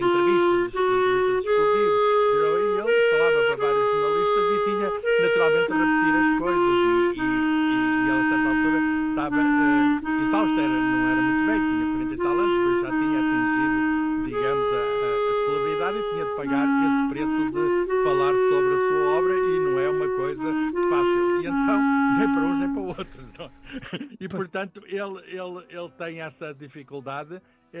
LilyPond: \new Staff \with { instrumentName = "clarinet" } { \time 4/4 \tempo 4 = 84 f'4 fis'4 gis'2 | ais'4 gis'2 ais'4 | dis'4 f'4 dis'2~ | dis'4 d'4 dis'2~ |
dis'4 f'4 dis'2 | gis'2. cis'4 | dis'8 f'8 fis'2.~ | fis'8 dis'8 f'4 cis'2 | }